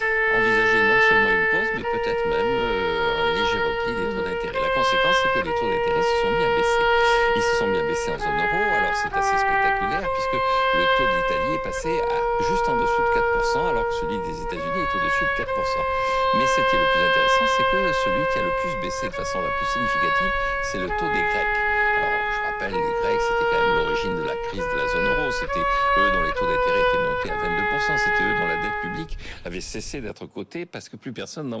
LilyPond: \new Staff \with { instrumentName = "oboe" } { \time 4/4 \tempo 4 = 66 a'2 ais'2~ | ais'4 c''4 ais'2~ | ais'4 gis'4 g'4 c''4~ | c''4 ais'2. |
cis''4 c''2.~ | c''4 cis''2 gis'4~ | gis'4 ais'2 b'4 | cis''4 b'4 gis'2 | }